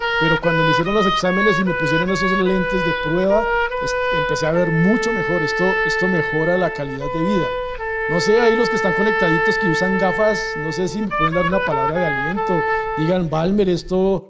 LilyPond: \new Staff \with { instrumentName = "oboe" } { \time 4/4 \tempo 4 = 146 ais'4 b'4 dis''4 cis''4 | b'4 cis''4 b'2 | ais'4 b'2 a'4~ | a'1~ |
a'4 b'2 a'4~ | a'1~ | a'2. d''8 cis''8 | b'8 a'8 gis'4 a'2 | }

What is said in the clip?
pero cuando me hicieron los exámenes y me pusieron esos lentes de prueba, empecé a ver mucho mejor. Esto, esto mejora la calidad de vida. No sé, ahí los que están conectaditos que usan gafas, no sé si me pueden dar una palabra de aliento. Digan, Valmer, esto